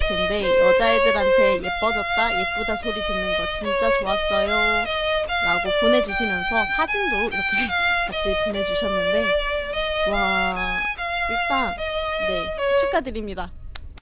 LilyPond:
\new Staff \with { instrumentName = "violin" } { \time 4/4 \tempo 4 = 148 dis''4 c''4 cis''4 c''4 | f''2. dis''4~ | dis''4 cis''4 dis''4 f''4 | dis''4 f''4 d''4 g''4~ |
g''4 gis''4 g''4 f''4 | dis''4 d''2. | dis''4 f''4 gis''4 f''4~ | f''4 dis''2 cis''4 | }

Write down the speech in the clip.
텐데, 여자애들한테 예뻐졌다, 예쁘다 소리 듣는 거 진짜 좋았어요. 라고 보내주시면서 사진도 이렇게 같이 보내주셨는데, 와, 일단, 네, 축하드립니다.